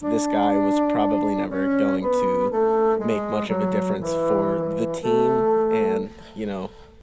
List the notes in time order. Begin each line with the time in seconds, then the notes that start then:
0.00 D4
1.48 C#4
2.01 B3
2.50 A3
2.98 G#3
3.47 F#3
4.00 E3
5.01 A3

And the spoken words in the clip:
this guy was probably never going to make much of a difference for the team. And, you know,